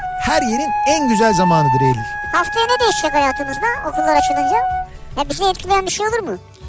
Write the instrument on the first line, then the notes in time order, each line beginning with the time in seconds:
flute
0.00 F#5
0.50 G#5
0.97 A5
1.94 G#5
3.90 F#5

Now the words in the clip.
her yerin en güzel zamanıdır Eylül. Haftaya ne değişecek hayatımızda okullar açılınca? Ya bizi etkileyen bir şey olur mu?